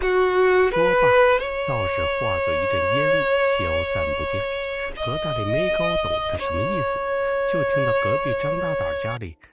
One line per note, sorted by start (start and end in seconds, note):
0.01 0.71 F#4
0.71 1.39 B4
1.39 4.92 C#5
4.96 6.38 D#5
6.39 9.17 C#5